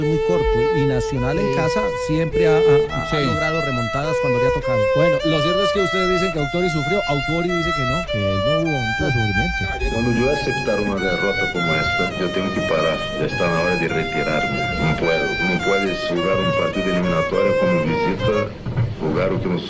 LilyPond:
\new Staff \with { instrumentName = "violin" } { \time 4/4 \tempo 4 = 104 a'2 b'2 | a'4 e''2 b'4 | c''4 d''4 e''4 f''4~ | f''4 e''4 d''4 g''4~ |
g''4 gis''2 fis''4 | f''4 dis''2 gis''4 | f''2 g''4 f''8 dis''8 | cis''4 dis''8 cis''8 c''4 ais'8 c''16 cis''16 | }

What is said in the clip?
es muy corto y Nacional en casa siempre ha, ha- ha- Sí. ha logrado remontadas cuando le ha tocado. Bueno, lo cierto es que ustedes dicen que Autori sufrió. Autori dice que no, que él no hubo, no tuvo sufrimiento. Quando eu aceptar uma derrota como esta, eu tenho que parar. Já está na hora de retirar-me. Não puedo. Não puedes jogar um partido eliminatório como visita, jogar o que nós